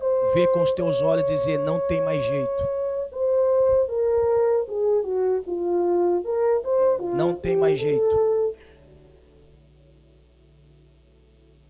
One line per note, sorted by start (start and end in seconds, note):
0.00 0.77 C5
0.77 3.11 C#5
3.12 3.88 C5
3.88 4.66 A#4
4.68 5.03 G#4
5.03 5.42 F#4
5.46 6.24 F4
6.24 6.63 A#4
6.64 6.99 C5
6.99 7.38 F4
7.43 7.77 G4
7.77 8.55 A4